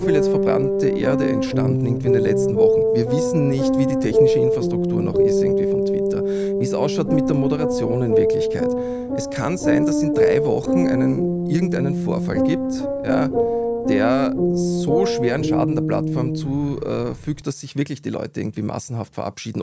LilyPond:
\new Staff \with { instrumentName = "tuba" } { \time 4/4 \tempo 4 = 117 g2 c'4 c4 | g4 a4 b4 c'4 | a4 f4 g2~ | g4.~ g16 c'4 b4 a16~ |
a8. b4 cis'4 d'4 a16~ | a8. c'4 f2~ f16 | c'4 cis'8 c'8 ais4 c'4 | f4 ais4 dis2 | }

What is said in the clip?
viel jetzt verbrannte Erde entstanden irgendwie in den letzten Wochen. Wir wissen nicht, wie die technische Infrastruktur noch ist irgendwie von Twitter, wie es ausschaut mit der Moderation in Wirklichkeit. Es kann sein, dass in drei Wochen einen, irgendeinen Vorfall gibt, ja, der so schweren Schaden der Plattform zufügt, dass sich wirklich die Leute irgendwie massenhaft verabschieden